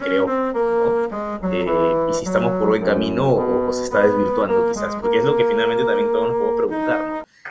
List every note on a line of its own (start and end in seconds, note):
0.00 0.26 C#4
0.26 0.53 C4
0.53 1.09 A#3
1.10 1.38 G#3
1.42 1.65 F#3
1.65 2.20 E3
2.24 2.78 F#3
2.78 3.34 F#2
3.34 3.90 B2
3.90 4.45 B3
4.47 4.74 A#3
4.74 5.01 G#3
5.01 6.68 A#3
6.69 7.24 D#4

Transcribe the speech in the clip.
creó. Eh, y si estamos por buen camino o, se está desvirtuando quizás, porque es lo que finalmente también todos nos podemos preguntar, ¿no?